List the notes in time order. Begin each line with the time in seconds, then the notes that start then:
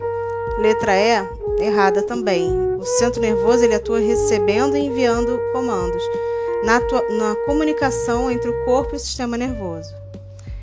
0.00 A#4
1.40 G#4
2.12 F#4
2.81 B4
3.14 A#4
3.82 G#4
4.86 A#4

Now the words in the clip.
Letra E, errada também. O centro nervoso ele atua recebendo e enviando comandos na, na comunicação entre o corpo e o sistema nervoso.